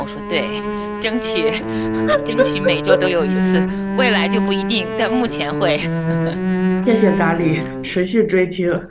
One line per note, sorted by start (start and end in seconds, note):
0.00 1.05 G#3
1.06 1.59 A3
1.61 2.12 A2
2.12 3.17 D3
3.18 3.68 F#3
3.68 4.72 G3
4.72 5.25 A3
5.28 5.80 D3
5.81 6.33 E3
6.33 6.83 F#3
6.83 7.35 G3
7.35 7.88 C3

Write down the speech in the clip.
我说对，争取争取每周都有一次，未来就不一定，但目前会。谢谢咖喱，持续追听。